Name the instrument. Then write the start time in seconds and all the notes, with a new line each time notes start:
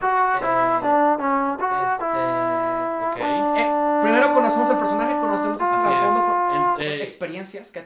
trombone
0.01 F#4
0.42 E4
0.82 D4
1.19 C#4
1.60 F#4
1.99 E4
3.21 D4
5.59 F4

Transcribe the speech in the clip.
eh, este Ok. eh, primero conocemos el personaje conocemos este Así trasfondo con, En- eh, experiencias que ha